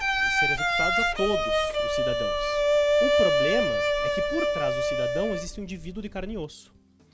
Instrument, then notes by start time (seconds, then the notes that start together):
violin
0.00 G5
0.57 F5
1.15 D#5
1.73 D5